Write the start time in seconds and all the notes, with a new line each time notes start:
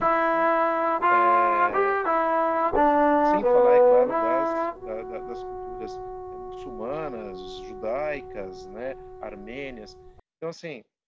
0.00 E4
1.01 F4
1.73 G4
2.05 E4
2.75 D4
3.41 B3
4.08 E4
4.75 F#4